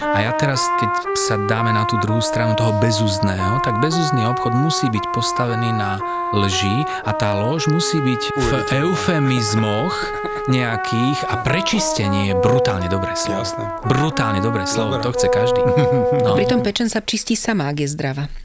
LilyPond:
\new Staff \with { instrumentName = "trombone" } { \time 4/4 \tempo 4 = 115 d'8 dis'8 f'4 g'4 f'4 | dis'2~ dis'8 f'4 fis'8~ | fis'4. f'4 fis'4 f'8~ | f'8 fis'4 dis'4 gis'4.~ |
gis'1~ | gis'8 fis'4. e'8 dis'8 cis'8 b8~ | b8 e'2 fis'8 cis'4~ | cis'4 b2. | }